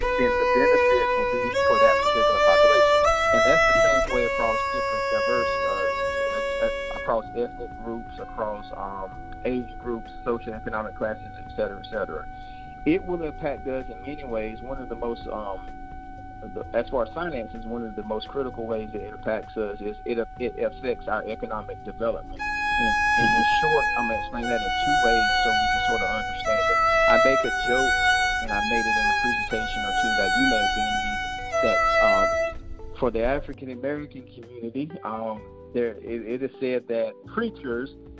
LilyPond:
\new Staff \with { instrumentName = "violin" } { \time 4/4 \tempo 4 = 59 b'4. cis''8 d''4 e''4 | cis''2. fis''4~ | fis''1~ | fis''1~ |
fis''1~ | fis''2 gis''2 | fis''2 e''4 fis''4 | gis''4 fis''2 e''4 | }